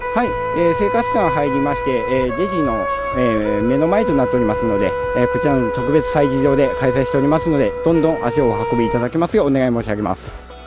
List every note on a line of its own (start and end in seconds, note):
0.00 2.26 B4
2.27 3.41 C#5
3.43 7.93 B4
7.93 9.03 A#4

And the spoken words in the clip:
はい、えー、生活館入りまして、えー、レジの、えー、目の前となっておりますので、えー、こちらの特別催事場で開催しておりますのでどんどん足をお運びいただけますようお願い申し上げます